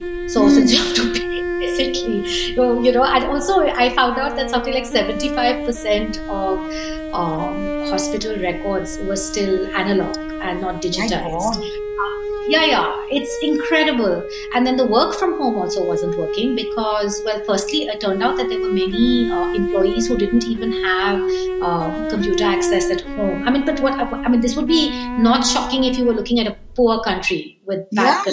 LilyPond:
\new Staff \with { instrumentName = "viola" } { \time 4/4 \tempo 4 = 73 f'1~ | f'4 ais4 d'4 dis'4~ | dis'4 d'4 dis'2~ | dis'2 gis'2 |
ais'4 gis'2.~ | gis'2 fis'4 f'4~ | f'4 fis'4. dis'8 f'4 | cis'2 b2 | }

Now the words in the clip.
so mm. since you have to pay Basically, so, you know, and also I found out that something like 75% of um, hospital records were still analog and not digitized. Yeah, yeah, it's incredible. And then the work from home also wasn't working because, well, firstly, it turned out that there were many uh, employees who didn't even have uh, computer access at home. I mean, but what I mean, this would be not shocking if you were looking at a poor country with bad yeah.